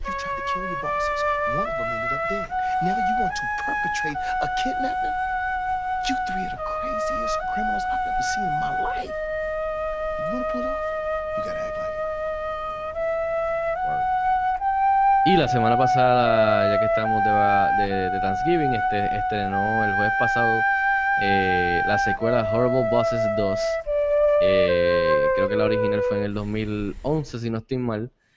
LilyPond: \new Staff \with { instrumentName = "flute" } { \time 4/4 \tempo 4 = 73 cis''4 d''4 e''4 fis''4 | gis''4 fis''2. | dis''4 fis''2 dis''4~ | dis''2.~ dis''8. e''16~ |
e''8. fis''4 g''4 fis''4 e''16~ | e''8. g''4 fis''2 g''16~ | g''2. e''4~ | e''4 d''4 c''4 b'4 | }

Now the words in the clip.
You tried to kill your bosses. One of them ended up dead. Now you want to perpetrate a kidnapping? Y la semana pasada, ya que estamos de Thanksgiving, este, estrenó el jueves pasado eh, la secuela Horrible Bosses 2. Eh, creo que la original fue en el 2011, si no estoy mal.